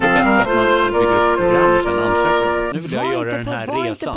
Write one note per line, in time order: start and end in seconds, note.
0.00 0.22 F3
0.00 0.45 C4
0.00 0.22 A4
0.00 0.44 F5
0.23 0.43 G3
0.23 0.46 A#4
0.43 0.89 A3
0.43 2.72 F4
0.43 0.90 C5
0.43 0.91 C5
0.92 1.38 A#3
0.92 1.37 A#4
0.92 1.35 D5
1.35 1.84 F3
1.35 1.84 A4
1.35 1.81 C5
1.84 2.72 A#3
1.84 2.72 A#4
1.84 2.72 D5